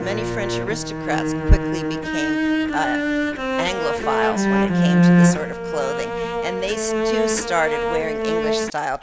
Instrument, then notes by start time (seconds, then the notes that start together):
cello
0.00 A#2
0.69 D#3
2.03 D#4
2.69 D4
3.36 C4
3.66 A#3
4.02 A3
4.35 G3
4.68 F3
5.35 A#3
6.70 A3
7.40 A#3
8.01 A3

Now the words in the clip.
Many French aristocrats quickly became uh, Anglophiles when it came to this sort of clothing, and they too started wearing English style